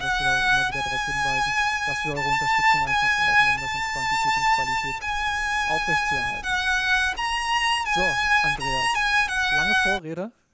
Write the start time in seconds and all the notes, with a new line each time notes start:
0.00 F#5
0.71 G#5
2.16 A5
2.86 G#5
3.57 A5
5.01 G#5
6.43 F#5
7.17 A#5
7.85 G#5
8.60 A#5
8.94 G#5
9.28 F#5